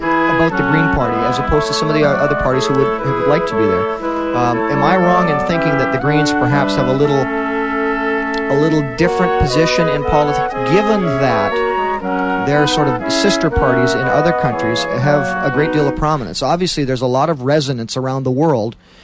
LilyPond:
<<
  \new Staff \with { instrumentName = "flute" } { \time 4/4 \tempo 4 = 120 b'4 a'4 b'4 cis''4 | d''4 cis''4 b'4 cis''4 | b'4 cis''4 d''4 e''4 | fis''4 e''2.~ |
e''2 fis''4 dis''4 | fis''4 gis''4 e''4 ais''4 | fis''2 e''4 fis''16 e''8. | dis''4 cis''2 b'4 | }
  \new Staff \with { instrumentName = "oboe" } { \time 4/4 gis'4 fis'4 e'2 | fis'4 e'2.~ | e'4 a'2 g'4 | fis'4 b'4 a'2~ |
a'2 cis''4 b'4 | dis''8 cis''8 dis''4 cis''2 | ais'4 b'8 a'8 gis'4 fis'4~ | fis'4 gis'4 fis'2 | }
  \new Staff \with { instrumentName = "clarinet" } { \time 4/4 e'4 cis'4 b4 a4~ | a4 gis'8 a'8 gis'4 a'4 | e'2 a8 b8 cis'4 | d'2 cis'2~ |
cis'2 fis'4. gis'8 | a'4 gis'2 fis'4 | cis'4 dis'4 e'4 cis'4 | b4. ais16 gis16 ais4 dis'4 | }
  \new Staff \with { instrumentName = "bassoon" } { \time 4/4 e4 fis4 gis4 a4 | fis8 gis8 a4 e4 a4 | gis4 a8 g8 fis4 e4 | d4 g4 a2~ |
a2 ais4 b4~ | b4 c'4 cis'8 b8 ais8 gis8 | fis4 b4 cis'4 ais4 | b4 e4 fis4 b,4 | }
>>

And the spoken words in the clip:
about the Green Party, as opposed to some of the other parties who would have liked to be there. Um, am I wrong in thinking that the Greens perhaps have a little a little different position in politics, given that their sort of sister parties in other countries have a great deal of prominence? Obviously, there's a lot of resonance around the world